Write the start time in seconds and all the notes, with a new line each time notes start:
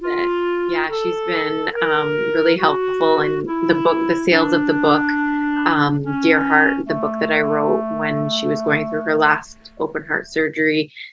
0.00 F4
0.88 A4
1.73 A#4
2.56 F#4
3.44 E4
4.29 D4
6.01 C#4
6.85 A3